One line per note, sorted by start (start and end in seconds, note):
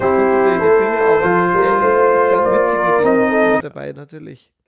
0.00 0.60 C4
0.00 1.22 E4
0.00 0.58 G4
0.00 2.42 C5
0.58 1.21 A3
0.58 1.49 A4
1.22 1.53 F3
1.22 3.03 F4
1.53 1.81 G3
1.53 1.79 A#4
1.79 2.42 A3
1.79 2.70 C5
2.44 3.03 A#3
2.44 3.04 D5
2.74 3.29 A#4
3.03 3.60 C4
3.03 3.60 D#4
3.03 3.60 D#5
3.29 3.59 A4